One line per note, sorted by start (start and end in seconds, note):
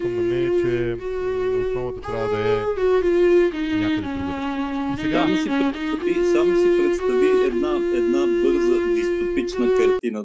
0.00 0.99 F4
0.99 1.99 F#4
2.03 2.77 G#4
2.77 3.01 F#4
3.01 3.51 F4
3.52 4.02 D#4
4.02 4.97 C#4
4.97 5.46 D#4
5.46 5.71 C#4
5.74 5.99 D#4
6.00 6.99 F4
6.99 7.49 F#4
7.52 9.52 F4
9.53 9.99 F#4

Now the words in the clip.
съм на мнение, че основата трябва да е някъде другаде. И сега... Само си представи, само си представи една, една бърза дистопична картина